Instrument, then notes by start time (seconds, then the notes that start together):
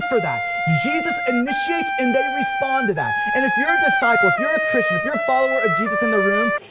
trumpet
0.00 F5
1.46 G5
2.95 G#5
3.66 G5
4.02 F5
4.37 D#5
5.12 E5
5.85 D5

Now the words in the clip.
for that. Jesus initiates and they respond to that. And if you're a disciple, if you're a Christian, if you're a follower of Jesus in the room,